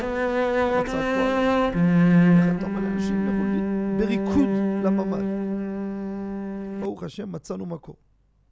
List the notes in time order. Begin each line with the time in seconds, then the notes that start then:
0.00 B3
0.86 C4
1.73 F3
2.57 G3